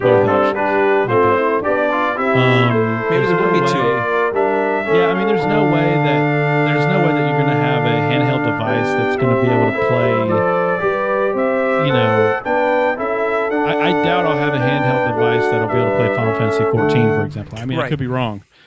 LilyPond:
<<
  \new Staff \with { instrumentName = "trumpet" } { \time 4/4 \tempo 4 = 111 g'8 a'8 b'4 c''4 d''4 | e''4 c''2 d''4 | e''4. f''2~ f''8~ | f''1 |
g''4 e''2 d''4~ | d''4 e''4 fis''4 g''4 | e''4 fis''2 g''4 | fis''4 e''2 fis''4 | }
  \new Staff \with { instrumentName = "horn" } { \time 4/4 d'4 g'4 f'8 e'8 d'4 | g'4 a'2 ais'4~ | ais'4 a'2.~ | a'1 |
g'2 c''2 | b'4 c''2 b'4 | a'2. b'4 | fis'4 b'4 a'2 | }
  \new Staff \with { instrumentName = "trombone" } { \time 4/4 b8 c'8 d'4 c'4 g'8 f'8 | e'2 f'2 | d'4 cis'4 d'2~ | d'1~ |
d'4 c'8 d'8 e'4 a'4 | g'2 a'4 d'4 | e'4 d'2.~ | d'2 cis'4 a4 | }
  \new Staff \with { instrumentName = "tuba" } { \time 4/4 g2 a4 b4 | c'4 a4 f4 ais4 | g4 a4 d2~ | d2. d'4 |
b4 c'4 a8 g8 f4 | g4 c'4 b8 a8 b4 | cis'4 d'4 cis'4 b4 | a4 g4 a4 d4 | }
>>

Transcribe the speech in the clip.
both options. I bet. Um, Maybe there will no be way, two. Yeah, I mean, there's no way that there's no way that you're going to have a handheld device that's going to be able to play. You know, I, I doubt I'll have a handheld device that'll be able to play Final Fantasy 14, for example. I mean, I could be wrong,